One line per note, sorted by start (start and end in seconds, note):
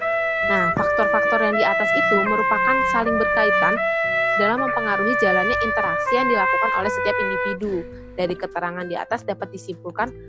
0.00 0.76 E5
0.76 1.52 D5
1.52 2.25 E5
2.25 3.01 C5
3.05 3.76 D5
3.76 4.52 E5
4.57 6.06 D5
6.06 6.81 C5
6.83 7.59 B4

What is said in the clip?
Nah, faktor-faktor yang di atas itu merupakan saling berkaitan dalam mempengaruhi jalannya interaksi yang dilakukan oleh setiap individu. Dari keterangan di atas dapat disimpulkan